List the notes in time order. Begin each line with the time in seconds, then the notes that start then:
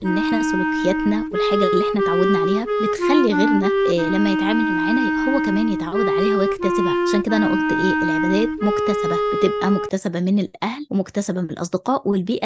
0.02 D#4
1.31 G#4
1.96 G4
2.63 G#4
2.98 F4
3.29 D4
3.61 G4
3.94 D#4
5.91 G4
6.58 F4
7.25 D#4
8.57 G#4